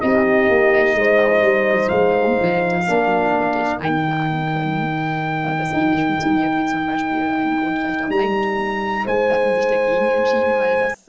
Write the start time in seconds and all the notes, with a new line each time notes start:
0.00 C4 D#4 G4 D#5
0.48 A#3
0.94 G#3 C5
1.42 G3
1.88 G#3 F5
2.41 F3
2.85 A#3 D4 A#4
3.79 D#3 D#4 G5
5.73 D#4
5.93 D#3
6.21 D#4
8.09 G3 A#5
9.04 G#3 C5 G#5